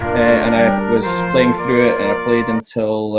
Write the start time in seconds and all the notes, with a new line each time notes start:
0.00 A#3 D4 F4 A#4
0.26 A3
0.53 G3 G4
0.78 A#4
1.02 F3 F4 C5
1.33 A4
1.55 A#3 A#4 D5